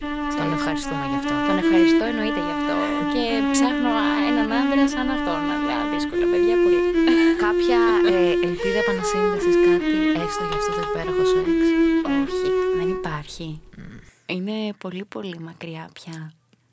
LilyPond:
\new Staff \with { instrumentName = "viola" } { \time 4/4 \tempo 4 = 147 d'2 cis'4 d'4 | e'4 d'2. | cis'4 d'2 cis'4 | d'2. f'4~ |
f'4 e'4 f'2~ | f'4 ais'4 gis'4 f'4 | dis'4 gis'2 fis'4 | e'4. cis'8 fis'2 | }